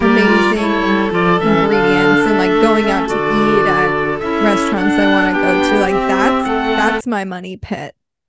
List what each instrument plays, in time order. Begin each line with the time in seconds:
0.00 cello G3, clarinet G4, violin A#4, oboe D5
0.26 clarinet F4
0.55 cello A3, clarinet E4, violin A4, oboe C#5
0.82 cello G3
1.10 cello F3, clarinet F4, oboe D5
1.40 cello E3, clarinet C#4, oboe E5
1.67 cello D3, clarinet D4, oboe F5
2.24 cello A3, oboe E5
2.81 clarinet C#4
3.07 cello D3, clarinet F#4, oboe D5
4.19 cello C#4, clarinet E4, oboe E5
4.77 cello D4, clarinet D4, oboe F#5
5.31 cello B3, violin G4, oboe G5
5.87 clarinet C4, cello C4, oboe E5
6.43 cello A3, violin A4, oboe F#5